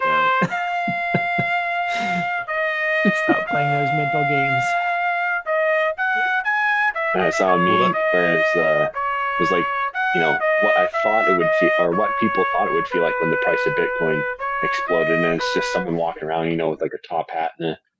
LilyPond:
\new Staff \with { instrumentName = "trumpet" } { \time 4/4 \tempo 4 = 121 c''4 f''2.~ | f''4 dis''2 f''4~ | f''2. dis''4 | fis''4 gis''4 e''8 dis''16 e''16 cis''4 |
dis''2 cis''2 | fis''4 dis''4 e''4 dis''4 | cis''2 b'2~ | b'4 cis''4 dis''4 b'4 | }